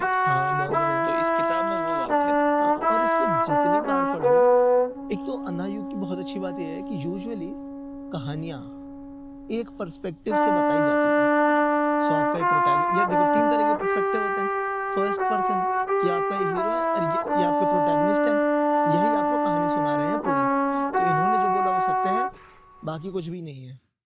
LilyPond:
\new Staff \with { instrumentName = "trombone" } { \time 4/4 \tempo 4 = 86 fis'4 e'2 d'4 | e'4 d'8 cis'8 b4 cis'4~ | cis'1~ | cis'2~ cis'8. d'4~ d'16~ |
d'4.~ d'16 f'4 d'4 g'16~ | g'4.~ g'16 fis'4 g'4 e'16~ | e'8. d'2.~ d'16~ | d'4 cis'4 fis'2 | }